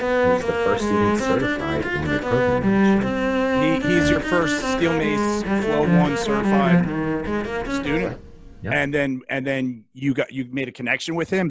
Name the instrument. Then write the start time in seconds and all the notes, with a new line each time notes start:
cello
0.00 B3
0.40 A#3
0.80 G#3
1.19 C4
1.40 D4
1.60 E4
1.83 F4
2.06 D4
2.22 B3
2.61 G3
3.02 C4
3.81 D4
4.22 D#4
4.42 D4
4.61 C4
4.82 A#3
5.01 G#3
5.46 G3
5.62 A3
5.85 F3
6.05 A#3
6.26 G#3
6.44 G3
6.64 F3
6.84 D#3
7.25 G#3
7.45 A#3
7.65 C#4
7.85 A#3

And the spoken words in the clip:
He was the first student certified in my program, actually. He he's and, your first Steel Mace Flow One certified student. Right. Yep. And then and then you got you made a connection with him.